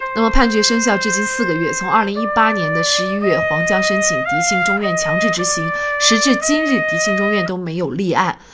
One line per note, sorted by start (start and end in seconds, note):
0.00 2.12 C5
2.15 3.20 D5
3.20 4.25 D#5
4.25 4.78 F5
4.82 5.36 D#5
5.38 6.40 D5
6.40 7.48 D#5